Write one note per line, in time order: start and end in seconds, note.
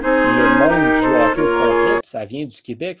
0.00 0.35 C4
0.00 1.33 D#4
0.00 0.69 G#4
0.00 0.68 C5
0.35 0.68 C#4
0.68 1.36 D#4
0.68 1.02 G4
0.68 1.01 A#4
1.01 1.36 A4
1.01 1.34 C5
1.35 2.01 A#3
1.35 2.01 F4
1.35 1.69 A#4
1.35 2.01 C#5
1.69 2.01 G#4